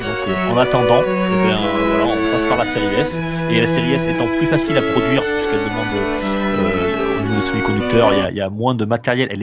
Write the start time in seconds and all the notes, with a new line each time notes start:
0.00 A#3 F#4 C#5 F#5
0.27 F#3 E5
0.52 B3 B4 D5
1.04 F#3 C#5
1.28 A#4
1.57 G#3 E4 B4 E5
2.06 A3 C#5 F#5
2.57 B3 D#4 B4
3.11 E3 E4 G#5
4.16 E4
4.65 C#4 A4 E5
5.17 D4 F#5
5.45 C#4
5.70 B3 B4
5.94 A3
6.21 G3 E5
6.72 A3 C#4 A4
6.97 G4
7.23 A#3 F#4 F#5
7.77 B3 D5
8.01 C#4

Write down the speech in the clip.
Donc euh, en attendant, eh bien voilà, on passe par la série S et la série S étant plus facile à produire puisqu'elle demande euh, au niveau des semi-conducteurs, il y, a, il y a moins de matériel, elle